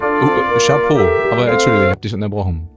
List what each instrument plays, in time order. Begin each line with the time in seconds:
0.00 tuba D4, trombone F4, horn A4, trumpet D5
0.26 tuba C4
0.47 tuba A#3, horn A#4
0.94 tuba A3, trombone G4, trumpet E5
1.23 tuba G3
1.45 tuba A3, trombone C4, horn C5, trumpet F5